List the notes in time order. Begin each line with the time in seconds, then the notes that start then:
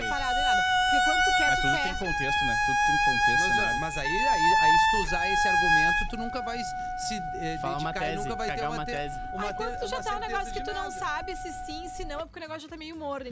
0.00 F#5
2.05 G#5
4.04 A5
5.07 G#5
6.08 F#5